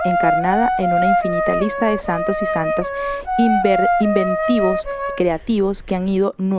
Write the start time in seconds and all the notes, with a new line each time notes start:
0.00 F5
0.40 F#5
0.81 F5
1.21 D#5
1.60 C#5
2.03 D#5
2.81 C#5
3.24 F#5
3.63 F5
4.02 D#5
4.84 C#5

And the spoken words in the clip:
encarnada en una infinita lista de santos y santas inventivos, creativos que han ido,